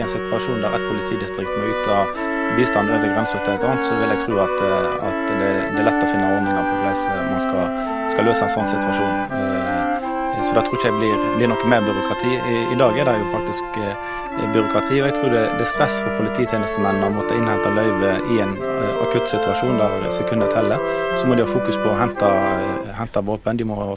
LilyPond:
<<
  \new Staff \with { instrumentName = "flute" } { \time 4/4 \tempo 4 = 84 cis''2 d''4 e''4 | fis''2 d''4 e''4 | fis''4 g''4 e''4. f''8 | g''4 e''8 f''8 g''4 c'''4 |
ais''8 a''2.~ a''8~ | a''4 f''4 e''2 | d''2 e''4 f''8 e''8 | d''4 e''4 d''4 c''4 | }
  \new Staff \with { instrumentName = "oboe" } { \time 4/4 ais'2 b'4 a'4~ | a'8 b'8 cis''4 b'4 a'4~ | a'4 g'2 a'4 | b'4 g'4 c''2~ |
c''2.~ c''8 d''8 | e''4 d''2 cis''4 | a'4. b'8 c''2~ | c''8 b'8 c''4 b'4 g'4 | }
  \new Staff \with { instrumentName = "clarinet" } { \time 4/4 fis'2. e'4 | d'4 cis'4 fis'4 e'4 | d'2 c'2 | d'4 c'8 d'8 e'8 f'8 g'8 f'8 |
g'8 e'8 f'2. | e'4 a'4 ais'4 a'8 g'8 | f'2 g'4 a'4~ | a'8 g'16 f'16 g'4 f'16 e'16 f'8 e'4 | }
  \new Staff \with { instrumentName = "bassoon" } { \time 4/4 fis2 b4 cis'4 | d'4 ais4 b4 cis'4 | d'4 b4 c'4 a4 | g4 c'4. d'8 e'8 d'8 |
e'8 c'8 f'4 f4 f'4 | cis'4 d'4 g4 a4 | d4 d'4 c'8 ais8 a8 g8 | f8 d8 e8 f8 g4 c4 | }
>>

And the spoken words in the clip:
en situasjon der et politidistrikt må yte bistand over grensa til et annet, så vil jeg tro at, at det, det, er lett å finne ordninger på hvordan man skal, skal løse en sånn situasjon. Eh, så da tror ikke jeg blir, blir noe mer byråkrati. I, I, dag er det jo faktisk eh, byråkrati. Og jeg tror det, det, er stress for polititjenestemennene å måtte innhente løyve i en eh, akutt situasjon der sekundet teller. Så må de ha fokus på å hente, eh, hente våpen, de må ha